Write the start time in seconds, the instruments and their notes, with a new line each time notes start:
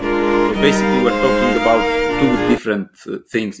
0.00 cello G#3, viola D4, violin F4 A#4
0.54 cello G3, viola D#4, violin A#4 D#5
0.80 violin F5
1.05 cello G#3, violin C5
1.55 cello A#3, violin A#4
2.08 cello A#2, viola D4
2.35 violin G#4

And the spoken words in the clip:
So basically, we're talking about two different uh, things.